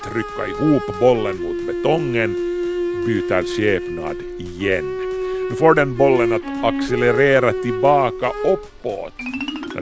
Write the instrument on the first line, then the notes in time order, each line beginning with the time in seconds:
viola
0.00 G#4
1.16 F#4
1.36 F4
4.60 F#4
5.95 F4
6.42 C#4
6.88 G#4
7.33 F#4
8.22 G#4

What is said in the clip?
trycka ihop bollen mot betongen byter skepnad igen. Nu får den bollen att accelerera tillbaka uppåt när